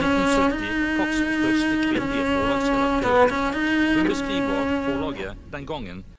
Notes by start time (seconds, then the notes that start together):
0.00 C#4
0.50 D#4
1.97 C#4
3.02 B3
3.29 C#4
3.53 D#4
4.08 C#4